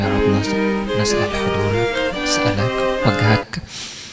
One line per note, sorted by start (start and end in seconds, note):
0.00 0.40 G#3
0.00 0.43 C4
0.00 0.86 D#4
0.00 0.42 G#4
0.42 0.87 G3
0.42 1.07 D#4
0.42 0.85 A#4
0.85 1.30 G#3
0.85 1.29 G#4
0.85 1.07 C5
1.08 1.27 F4
1.08 1.29 D5
1.27 1.51 G3
1.27 1.70 G4
1.27 1.92 A#4
1.27 1.72 D#5
1.51 1.72 G#3
1.72 2.14 A#3
1.72 1.89 F4
1.72 2.14 F5
1.89 2.11 D#4
1.89 2.11 C5
2.11 2.56 B3
2.11 2.56 D4
2.11 2.54 D5
2.11 2.57 G5
2.56 2.99 C4
2.56 2.99 G4
2.56 3.22 C5
2.56 3.00 D#5
2.99 3.42 D4
2.99 3.43 G#4
2.99 3.43 F5
3.22 3.43 B4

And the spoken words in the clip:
يا رب نسأل حضورك نسألك وجهك.